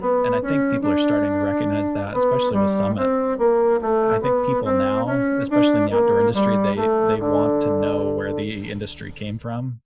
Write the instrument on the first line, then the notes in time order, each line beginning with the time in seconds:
bassoon
0.00 B3
0.41 C#4
0.81 D4
2.13 B3
2.52 G3
2.96 C4
3.38 A#3
3.81 A3
4.21 B3
4.64 C4
5.05 C#4
5.50 D4
5.90 A#3
6.34 G3
6.75 A3
7.19 D3